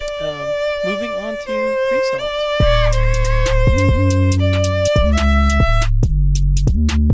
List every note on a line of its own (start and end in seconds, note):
0.00 1.46 D5
1.46 2.19 C5
2.19 2.91 D5
2.91 4.37 C5
4.39 5.12 D5
5.12 5.85 E5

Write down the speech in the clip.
um, moving on to pre-salt.